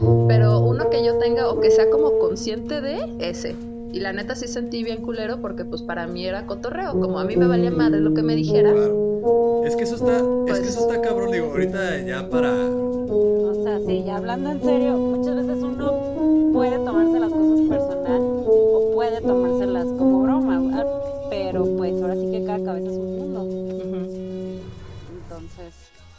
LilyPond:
\new Staff \with { instrumentName = "tuba" } { \time 4/4 \tempo 4 = 78 ais,4 ais4 a4 ais4~ | ais1~ | ais4 fis8 f8 dis4 gis4 | ais4 b4 ais4 fis4 |
b4 gis4 fis4 b4~ | b8 cis'8 dis'8 b8 e'8 dis'8 cis'8 b8 | a4 b4 c'4 cis'4 | fis1 | }